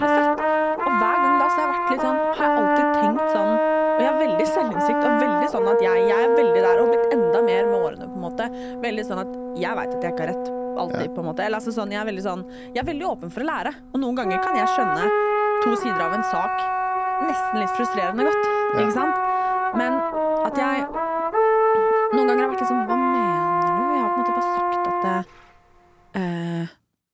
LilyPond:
\new Staff \with { instrumentName = "trombone" } { \time 4/4 \tempo 4 = 76 d'8 dis'8 f'4. dis'8 d'4 | dis'2 d'4 ais4~ | ais2 b2~ | b1~ |
b2 fis'4 gis'4 | fis'2. gis'4 | fis'4 e'8 dis'8 cis'8 e'8 a'4 | gis'8 fis'8 f'2. | }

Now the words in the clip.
veldig fett. Og hver gang da så har jeg vært litt sånn Har jeg alltid tenkt sånn og jeg har veldig selvinnsikt og veldig sånn at jeg, jeg er veldig der og har blitt enda mer med årene. på en måte Veldig sånn at jeg veit at jeg ikke har rett. Alltid, Ja. på en måte. Eller, altså, sånn, jeg, er veldig sånn, jeg er veldig åpen for å lære. Og noen ganger kan jeg skjønne to sider av en sak nesten litt frustrerende godt. Ja. Ikke sant? Men at jeg Noen ganger har vært liksom Hva mener du? Jeg har på en måte bare sagt at det, eh,